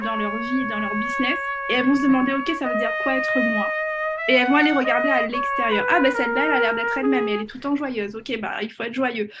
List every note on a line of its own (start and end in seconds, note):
0.00 2.63 C#5
2.63 4.17 D#5
4.17 4.38 E5
4.38 4.82 F#5
4.83 5.27 D#5
5.32 5.71 C#5
5.71 6.14 B4
6.14 7.02 A#4
7.02 7.46 G#4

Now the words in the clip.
dans leur vie, dans leur business. Et elles vont se demander, OK, ça veut dire quoi être moi? Et elles vont aller regarder à l'extérieur. Ah, ben celle-là, elle a l'air d'être elle-même et elle est tout le temps joyeuse. Ok, bah, il faut être joyeux.